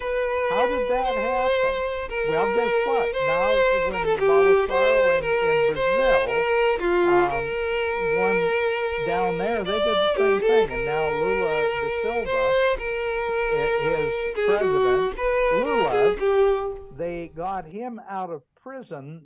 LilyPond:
\new Staff \with { instrumentName = "violin" } { \time 4/4 \tempo 4 = 115 b'2 c''2 | ais'2 c''4. ais'16 a'16 | g'4 c''4 ais'4 c''4 | ais'4 f'4 ais'2~ |
ais'2~ ais'8 d''4 g'8 | a'8 ais'2. c''8~ | c''8 ais'2. gis'8 | fis'4 b'4 ais'8 gis'8 g'4 | }